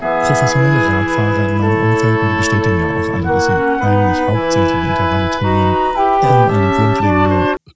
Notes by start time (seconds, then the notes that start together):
0.00 E3 B3 G#4 E5
0.55 E4 B4
1.60 A3 A4
1.67 C#5
3.22 A#3 F#4 F#5
3.54 C#4
3.78 B3 D#4 B4
4.31 E3 E4 G#5
4.87 E4
5.39 D#4 F#4 A#5
5.93 E4 G4 G5
6.21 B3
6.47 C#4 E5 A5
7.01 D4 F#4 D5
7.29 C5